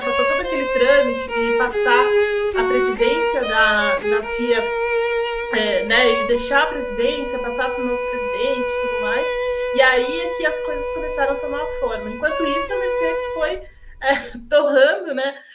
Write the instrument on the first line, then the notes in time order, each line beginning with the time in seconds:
violin
0.01 C#5
0.43 C5
1.27 A#4
1.72 G#4
2.53 F#4
2.97 A#4
3.42 D#5
3.79 C#5
4.02 G#4
4.22 A#4
5.88 C#5
6.33 B4
12.27 C#5
12.69 B4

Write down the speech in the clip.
Passou todo aquele trâmite de passar a presidência da, da FIA, é, né? E deixar a presidência, passar para o novo presidente e tudo mais. E aí é que as coisas começaram a tomar forma. Enquanto isso, a Mercedes foi é, torrando, né?